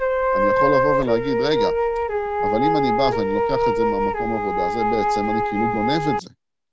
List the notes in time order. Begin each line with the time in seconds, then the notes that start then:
0.00 C5
1.06 A#4
2.09 G#4
3.11 A#4
4.14 G#4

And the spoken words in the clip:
אני יכול לבוא ולהגיד, רגע, אבל אם אני בא ואני לוקח את זה מהמקום עבודה, זה בעצם, אני כאילו גונב את זה.